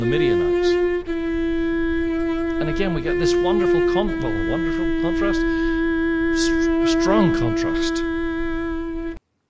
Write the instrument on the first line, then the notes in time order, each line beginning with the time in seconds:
viola
0.00 F4
1.06 E4
3.05 F4
4.06 E4